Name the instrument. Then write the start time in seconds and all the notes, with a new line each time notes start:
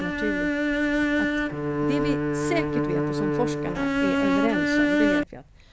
cello
0.00 D4
1.51 D3
3.75 C#4
4.49 D4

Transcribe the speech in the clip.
naturligt. Att det vi säkert vet och som forskarna är överens om, det vet vi att,